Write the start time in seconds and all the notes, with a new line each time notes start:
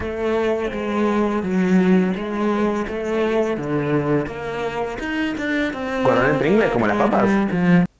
0.00 A3
0.71 G#3
1.42 F#3
2.15 G#3
2.87 A3
3.57 D3
4.26 A#3
4.99 D#4
5.37 D4
5.73 C4
6.43 A#3
6.81 G#3
7.11 G3
7.51 F3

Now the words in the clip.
Eh, soy del interior de la provincia de Buenos Aires, estoy en Coronel Pringles, se llama mi ciudad. ¿Coronel Pringles, como las papas?